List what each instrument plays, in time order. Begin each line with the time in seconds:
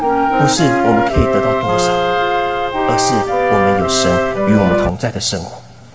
0.00 bassoon A#3, clarinet C#4, oboe A#4, flute G5
0.30 bassoon C4, clarinet D#4
0.56 bassoon C#4, clarinet F4, oboe G#4, flute F5
0.83 oboe A#4
1.08 bassoon C4, clarinet G4, oboe C5, flute E5
1.62 bassoon F3, clarinet G#4, flute F5
2.16 bassoon F4
2.71 bassoon D#4, clarinet G4, flute G5
3.25 bassoon B3, oboe D5, flute F5
3.79 bassoon C4, oboe C5, flute E5
4.34 bassoon G3, oboe B4, flute D5
4.62 clarinet F4